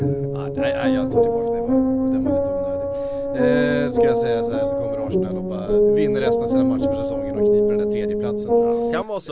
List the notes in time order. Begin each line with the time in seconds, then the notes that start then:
0.00 C#3
0.56 C#4
0.82 C4
1.13 A#3
1.67 C4
2.25 C#4
3.37 B3
3.95 A#3
4.52 C#4
5.11 F#3
5.67 G#3
6.22 A#3
6.49 C4
6.80 C#4
7.35 G#3
8.48 A#3